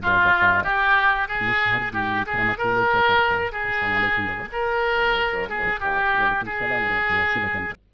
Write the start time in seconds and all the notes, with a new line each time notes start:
0.02 F4
0.63 G4
1.27 G#4
1.93 G4
2.26 G#4
2.58 A#4
3.52 G#4
4.52 A#4
5.49 G#4
5.79 G4
6.45 G#4